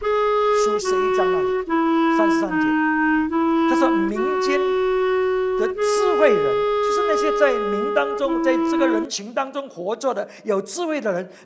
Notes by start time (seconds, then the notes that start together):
0.01 G#4
0.81 F#4
1.67 E4
2.47 D#4
3.28 E4
4.12 F#4
5.74 G#4
8.24 E4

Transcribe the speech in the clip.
书十一章那里，三十三节，他说民间。的智慧人，就是那些在民当中，在这个人群当中活着的有智慧的人，